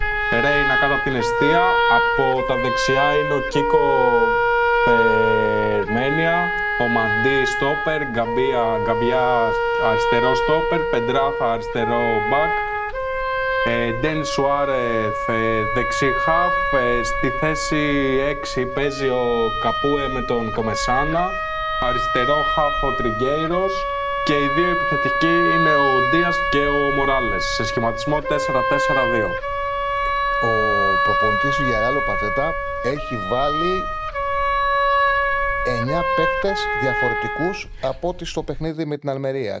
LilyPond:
\new Staff \with { instrumentName = "oboe" } { \time 4/4 \tempo 4 = 51 gis'4 ais'4 c''4 ais'4~ | ais'4 gis'2 ais'4~ | ais'2 gis'4 c''4 | cis''1 |
dis''4. cis''8 dis''2 | cis''1 | c''4 cis''2. | dis''4 cis''4. c''8 gis'4 | }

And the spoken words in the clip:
Ρέινα κάτω από την αιστεία. Από τα δεξιά είναι ο Κίκο Φερμένια, ο Μαντί Στόπερ, Γκαμπία, Γκαμπιά αριστερό Στόπερ, Πεντράθα αριστερό Μπακ, Ντέν Σουάρεθ δεξί χαφ, ε, στη θέση 6 παίζει ο Καπούε με τον Κομεσάνα, αριστερό χαφ ο Τριγκέιρος και οι δύο επιθετικοί είναι ο Ντίας και ο Μοράλες σε σχηματισμό 4-4-2. Ο προπονητής του Γιαράλο Πατέτα έχει βάλει 9 παίκτες διαφορετικούς από ό,τι στο παιχνίδι με την Αλμερία.